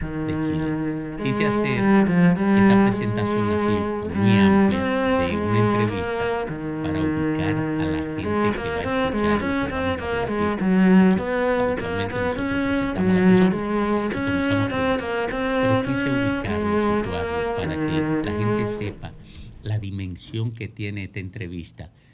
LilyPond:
\new Staff \with { instrumentName = "cello" } { \time 4/4 \tempo 4 = 102 dis2 gis4 g8 f8 | g4 gis2 g4 | c'4 gis4 ais4 dis4~ | dis2 gis8 ais8 c'8 gis8 |
cis'8 c'8 ais8 gis8 fis4 b4 | ais8 b8 cis'4 fis4 gis4 | cis'4 c'8 ais8 c'4 cis'4 | gis4 ais4 dis4 gis4 | }